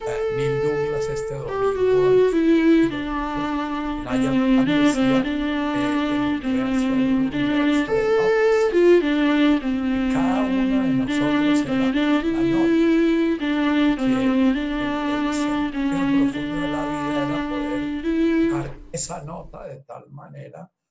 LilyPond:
\new Staff \with { instrumentName = "viola" } { \time 4/4 \tempo 4 = 103 a'2~ a'8 g'8 fis'4 | e'4 d'2 c'4 | d'8 c'8 d'2 c'4~ | c'8 d'4 a'4. f'8 d'8~ |
d'8 c'2~ c'8 d'4 | c'8 d'8 e'2 d'4 | c'4 d'2 cis'4 | d'2. e'4 | }